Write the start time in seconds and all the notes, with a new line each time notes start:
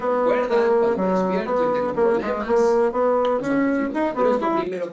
0.00 B3
0.49 A#3
0.96 F#3
1.44 B3
1.95 A#3
2.21 G#3
2.46 A#3
2.92 B3
3.40 C#4
3.94 D#4
4.14 B3
4.39 E4